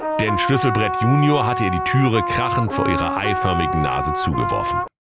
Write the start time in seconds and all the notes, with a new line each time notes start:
0.00 D#4
0.26 F4
0.53 F#4
2.13 F4
2.69 C#4
3.23 F#4
4.32 F4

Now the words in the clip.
denn Schlüsselbrett Junior hatte ihr die Türe krachend vor ihrer eiförmigen Nase zugeworfen.